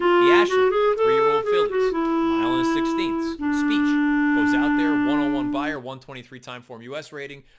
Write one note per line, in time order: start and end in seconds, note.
0.00 0.47 F4
0.48 0.71 F#4
0.71 0.95 G#4
0.96 1.43 A4
1.43 1.67 G#4
1.69 1.91 F#4
1.91 3.35 E4
3.38 5.76 D4